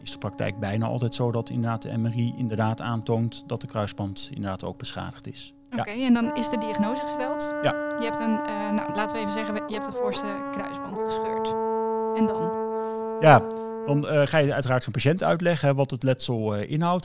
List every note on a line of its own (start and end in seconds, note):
0.00 6.22 C#4
6.22 9.72 D4
9.74 9.92 C#4
9.92 10.12 B3
10.14 10.92 C#4
10.93 14.05 A3